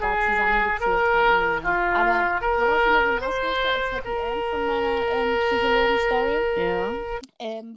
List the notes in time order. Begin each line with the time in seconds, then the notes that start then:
0.00 G#4
0.80 A#4
1.63 F4
2.40 A#4
3.20 C5
4.04 A#4